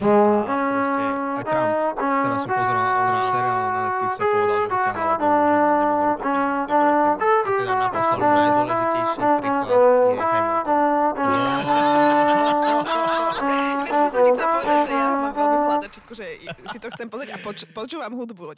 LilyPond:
\new Staff \with { instrumentName = "trombone" } { \time 4/4 \tempo 4 = 121 gis4 cis'2 dis'4 | cis'4 fis'2.~ | fis'8 gis'4 fis'8 e'8 d'4.~ | d'8 cis'4 d'4 a'8 g'8 fis'8 |
e'8 d'4 e'4 d'8 cis'8 b8~ | b8 e'4 d'4 cis'4 d'8~ | d'2 e'4 cis'4 | d'8 b8 e'8 d'8 cis'4 d'4 | }